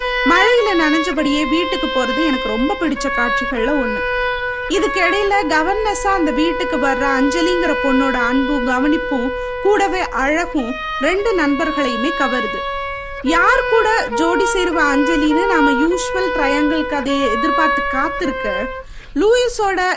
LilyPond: \new Staff \with { instrumentName = "oboe" } { \time 4/4 \tempo 4 = 102 b'4 cis''4 c''2~ | c''4 cis''4 b'2 | cis''4 b'2.~ | b'1~ |
b'2 dis''4 cis''4~ | cis''2~ cis''8 b'4. | ais'4 b'4 ais'4 b'4~ | b'4 cis''2 c''4 | }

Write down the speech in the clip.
மழையில நனைஞ்சபடியே வீட்டுக்கு போறது எனக்கு ரொம்ப பிடிச்ச காட்சிகள்ல ஒண்ணு. இதுக்கு இடையில கவர்னஸா அந்த வீட்டுக்கு வர்ற அஞ்சலிங்கிற பொண்ணோட அன்பும் கவனிப்பும் கூடவே அழகும் ரெண்டு நண்பர்களையுமே கவருது. யார் கூட ஜோடி சேருவ அஞ்சலின்னு நாம யூஸ்வல் ட்ரையாங்கிள் கதையை எதிர்பார்த்து காத்திருக்க லூயிஸோட